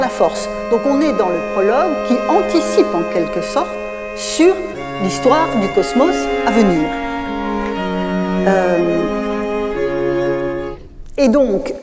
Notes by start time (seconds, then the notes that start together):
0.00 G#3 G#4 C5 D#5
4.72 C#3 C#5 F5
5.74 C#4 G#4
6.27 C4
6.74 A#3 A#4
7.26 G#3
7.74 F#3 D#5
8.74 G#3 C4 G#4
9.75 C#3 F4 C#5